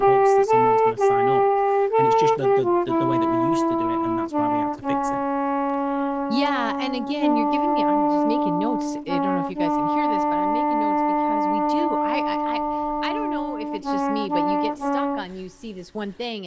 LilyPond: \new Staff \with { instrumentName = "saxophone" } { \time 4/4 \tempo 4 = 126 g'4 a'4 g'2 | a'4 g'8 f'8 e'2~ | e'4 d'4 cis'2~ | cis'2. d'4~ |
d'2. cis'4 | d'1~ | d'1~ | d'4 cis'4 d'4 cis'4 | }